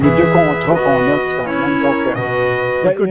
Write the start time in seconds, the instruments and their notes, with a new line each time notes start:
0.00 double bass E3, clarinet G#4, horn B4, trumpet E5
0.73 double bass B3, clarinet F#4, trumpet D#5
1.44 double bass C#4, clarinet E4, trumpet C#5
1.80 horn A#4
2.14 double bass B2, clarinet F#4, horn B4, trumpet D#5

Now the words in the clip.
les deux contrats qu'on a qui s'en viennent. Donc, euh, Écoute,